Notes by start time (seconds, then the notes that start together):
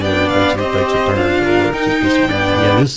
0.00 B3 D4 D5 G5
0.28 F5
0.55 C4 G4 C5 D#5
1.15 D4 F4 F5
1.44 A#4
1.72 D#4 G5
2.02 C5
2.27 B3 D4 D5